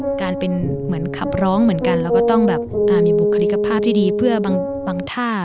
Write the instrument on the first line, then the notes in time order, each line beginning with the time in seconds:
tuba
0.00 C#4
0.62 C#3
1.21 C#4
1.81 B3
2.07 A#3
2.72 G#3
4.47 C#4